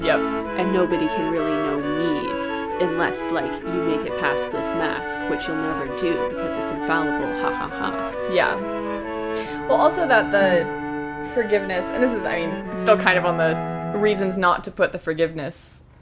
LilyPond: <<
  \new Staff \with { instrumentName = "clarinet" } { \time 4/4 \tempo 4 = 133 a'4 b'4 cis''4 e''4 | d''4 cis''4 b'2 | a'4 d''4 e''4 fis''4~ | fis''4 d''4 e''4 fis''4 |
g''4 fis''8 e''8 d''4 e''8 d''8 | cis''4 fis''2.~ | fis''2 e''4 cis''4 | dis''4 e''2. | }
  \new Staff \with { instrumentName = "flute" } { \time 4/4 e'2 a'4 cis''4~ | cis''8 b'4 a'4 gis'16 fis'16 gis'4 | e'4 b'4 a'4. b'8 | cis''4 b'4. a'4. |
b'4 cis''4 b'2 | a'1~ | a'1~ | a'4 gis'2. | }
  \new Staff \with { instrumentName = "clarinet" } { \time 4/4 cis'4 e'4. fis'8 g'4 | fis'4 e'4 fis'4 e'8 d'8 | cis'4 fis'4 e'4 d'4 | cis'4 fis'4 e'4 d'4~ |
d'4 cis'4 fis'4 e'4~ | e'4 d'2.~ | d'2 e'2 | fis'4 b2. | }
  \new Staff \with { instrumentName = "cello" } { \time 4/4 a4 gis4 a4 ais4 | b4 cis'4 d'4 e'4 | a4 b4 cis'4 d'4 | ais4 b4 cis'4 d'4 |
b4 ais4 b8 a8 gis4 | a4 d2.~ | d4 d'4 cis'4 a8 g8 | fis4 e2. | }
>>